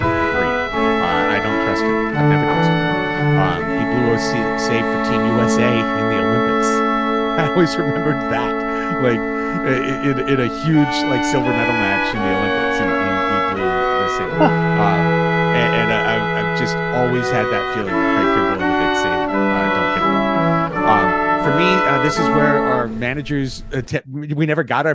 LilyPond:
<<
  \new Staff \with { instrumentName = "oboe" } { \time 4/4 \tempo 4 = 84 e''2. fis''4~ | fis''4 e''2.~ | e''1~ | e''2. fis''4 |
gis''4 fis''4 e''4 dis''4 | e''1 | dis''4 e''4 fis''4 e''4~ | e''4 d''8 e''2~ e''8 | }
  \new Staff \with { instrumentName = "trumpet" } { \time 4/4 b'4 a'2.~ | a'1~ | a'1~ | a'1 |
b'4 cis''2 b'4~ | b'1~ | b'4 a'8 g'8 fis'4 b'4 | e'4 a'4 b'4 a'4 | }
  \new Staff \with { instrumentName = "saxophone" } { \time 4/4 e'8 b8 cis'8 d'8 e'4 d'4~ | d'4 cis'2.~ | cis'1~ | cis'2. d'4~ |
d'4 cis'2 fis'4 | gis'1 | fis'4 e'4 d'2 | cis'4 d'2 cis'4 | }
  \new Staff \with { instrumentName = "double bass" } { \time 4/4 gis4 a8 b8 cis'8 a8 d8 e8 | fis8 d8 a2.~ | a1~ | a2. d'4 |
e'4 ais2 b4 | e1 | b4 cis'4 d'4 g8 fis8 | g8 e8 fis4 gis4 a4 | }
>>